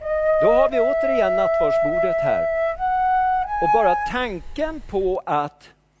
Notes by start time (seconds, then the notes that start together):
0.00 D#5
0.70 E5
2.76 F#5
3.44 G#5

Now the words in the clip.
då har vi återigen nattvardsbordet här. Och bara tanken på att